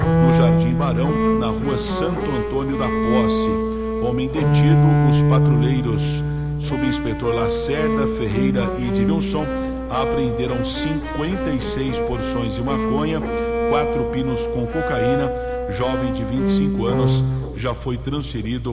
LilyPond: \new Staff \with { instrumentName = "double bass" } { \time 4/4 \tempo 4 = 110 e2 a4 gis8 fis8 | gis4 a2. | d1~ | d16 d'4 ais4 a4 g8 fis16~ |
fis16 g4 c'4 ais4 c'8 d'16~ | d'16 dis'8 c'8 gis8 ais8 c'4 a8.~ | a16 ais2~ ais8. b4~ | b4 c'4 g4 c4 | }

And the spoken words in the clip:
no Jardim Barão, na rua Santo Antônio da Posse. Homem detido, os patrulheiros subinspetor Lacerda Ferreira e Edmilson apreenderam 56 porções de maconha, quatro pinos com cocaína jovem de 25 anos, já foi transferido